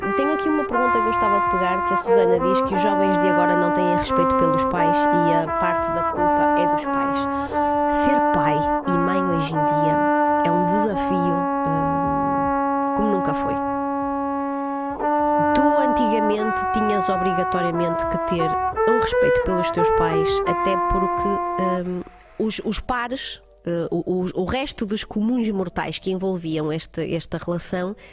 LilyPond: \new Staff \with { instrumentName = "trombone" } { \time 4/4 \tempo 4 = 88 g'4 f'2 ais8 c'8 | d'2 c'4 d'4 | e'4 d'4 cis'4 d'4~ | d'4 cis'4 d'2 |
cis'1~ | cis'2 d'2 | fis'2 e'4 fis'8 a'8 | b'8 e'8 a'8 g'8 f'2 | }